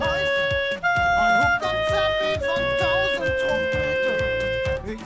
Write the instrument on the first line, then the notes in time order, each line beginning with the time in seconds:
clarinet
0.00 C#5
0.82 F5
1.60 D#5
2.40 C#5
3.20 C5